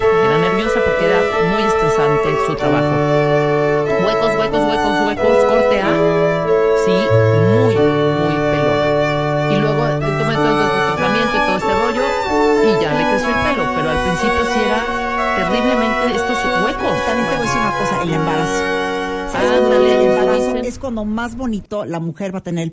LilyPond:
<<
  \new Staff \with { instrumentName = "violin" } { \time 4/4 \tempo 4 = 93 e''1 | d''2 e''4 fis''4 | e''4 d''4 cis''2 | d''2.~ d''8 e''8 |
fis''4 gis''4 a''2 | gis''4 fis''2~ fis''8 e''8 | dis''8 e''8 fis''4 gis''2 | fis''2 dis''2 | }
  \new Staff \with { instrumentName = "viola" } { \time 4/4 cis''4 d''2 cis''4 | a'1 | b'4 gis'4 a'2~ | a'1 |
d''2 cis''8 b'8 a'4 | b'8 cis''4 b'8 cis''8 b'8 cis''4 | b'4 cis''4 b'4 cis''8 b'8 | ais'2 fis'2 | }
  \new Staff \with { instrumentName = "trombone" } { \time 4/4 a'4 b'4 a'4. g'8 | fis'2 e'4 d'4 | b4 e'2. | fis'2.~ fis'8 g'8 |
a'4 b'8 d'8 a'8 gis'8 fis'8 e'8 | d'8 e'8 fis'2.~ | fis'2. f'4 | cis'2 b2 | }
  \new Staff \with { instrumentName = "tuba" } { \time 4/4 a4. gis8 a2 | d2 cis'4 d'4 | gis4 e4 a4 a,4 | d1 |
d'8 cis'8 b4 cis'4 d'8 cis'8 | b2 ais2 | b4 ais8 b8 cis'4 cis4 | fis2 b2 | }
>>